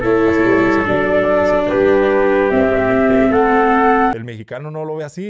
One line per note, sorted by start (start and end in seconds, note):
0.00 0.44 A3
0.00 0.85 E4
0.00 1.64 A4
0.00 0.86 C#5
0.44 0.85 G3
0.85 1.68 F#3
0.85 2.49 D4
0.85 1.68 D5
1.68 2.50 G3
1.68 3.30 G4
1.68 2.50 B4
2.50 3.30 C4
2.50 4.13 C4
2.50 3.32 E5
3.30 4.12 A3
3.30 4.12 A4
3.30 4.13 F#5